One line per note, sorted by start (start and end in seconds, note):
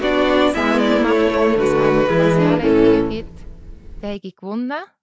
0.00 0.52 B3
0.00 0.54 D4
0.00 0.52 F#4
0.00 0.54 D5
0.53 1.01 G#3
0.53 1.07 B3
0.53 1.57 E4
0.53 0.78 E5
0.78 1.04 D5
1.01 1.53 A3
1.01 2.05 A3
1.01 1.58 C#5
1.56 2.08 D3
1.56 2.09 F#4
1.56 2.61 B4
2.05 2.61 E3
2.05 2.57 G#3
2.05 2.35 E4
2.37 2.61 D4
2.61 3.15 A2
2.61 3.14 E3
2.61 3.13 C#4
2.61 3.13 A4